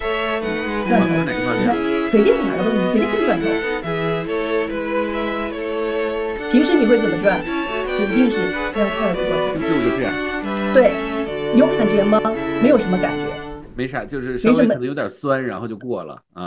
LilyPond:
<<
  \new Staff \with { instrumentName = "violin" } { \time 4/4 \tempo 4 = 141 e''4 fis''4 gis''4 fis''4 | e''2 dis''4 e''4 | fis''4 e''4 cis''4 b'4 | e''4 cis''2 fis''4~ |
fis''4 g''8 a''4 g''4 fis''8~ | fis''8 e''4 d''4 e''4 fis''8~ | fis''8 e''2 d''4.~ | d''4 e''4 fis''2 | }
  \new Staff \with { instrumentName = "violin" } { \time 4/4 cis''4 b'2~ b'8 a'8 | gis'4 fis'2 gis'4 | a'4 gis'4 a'4 b'4~ | b'4 a'2.~ |
a'4. cis''4 d''8 a'4 | b'8 cis''4 b'4 a'8 g'8 fis'8~ | fis'8 b'4 a'2~ a'8~ | a'1 | }
  \new Staff \with { instrumentName = "viola" } { \time 4/4 a'4 dis'4 e'4 dis'4 | e'4 cis'4 b4. e'8~ | e'8 dis'8 e'2.~ | e'2. d'4~ |
d'4. e'8 fis'4 e'8 fis'8 | gis'8 a'8 g'8 fis'4 e'4 d'8~ | d'4. cis'4 fis'4.~ | fis'4 e'4 d'2 | }
  \new Staff \with { instrumentName = "cello" } { \time 4/4 a4. gis8 fis8 e8 b4 | cis'4 ais4 b4 gis8 cis'8 | a8 b8 e4 a4 gis4~ | gis4 a2 d'4~ |
d'4 b8 cis'8 a8 b8 cis'8 d'8~ | d'8 a4 b4 cis'4 d'8~ | d'8 g4 a4 d4.~ | d4 cis4 d2 | }
>>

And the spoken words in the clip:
嗯，转头哪个方向？随便哪个都你随便转头。平时你会怎么转？就一定是非常快乐就过去了平。时我就这样，对，有感觉吗？没有什么感觉，没啥，就是稍微可能有点酸，然后就过了啊。